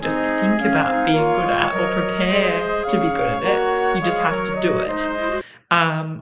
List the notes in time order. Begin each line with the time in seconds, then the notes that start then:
0.00 C4 D#4 G#4 D#5
0.56 C#4 F5
0.84 C4 D#4
1.11 A#3 F4 C#5
1.42 G#3
1.70 F#3 A#4 D#5
2.26 G#3 G#4 C5
2.83 C#3 C#5 F5
3.41 A#3 F#4 F#5
3.99 G#3 G#4 F5
4.27 F#3 A#4 C#5
4.54 F#4 D#5
4.86 G#3 D#4 C5
5.18 E4
5.29 F#4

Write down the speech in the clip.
just think about being good at or prepare to be good at it you just have to do it um,